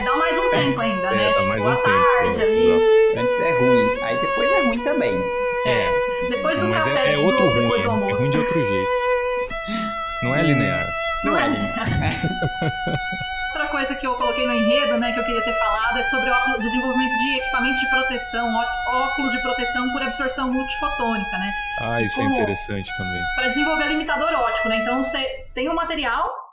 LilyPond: \new Staff \with { instrumentName = "violin" } { \time 4/4 \tempo 4 = 76 b'4 cis''4 b'4 a'4 | b'4 cis''4 b'2 | cis''2 b'2 | e''2. fis''4~ |
fis''2 d''4 e''4 | g''4 a''4 g''4 fis''4~ | fis''2 gis''2~ | gis''4 fis''4. e''4. | }